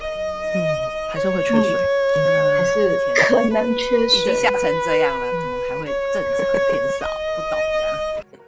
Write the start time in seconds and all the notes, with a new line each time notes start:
0.00 D#5
1.15 C#5
3.50 B4
5.86 C#5
7.01 D#5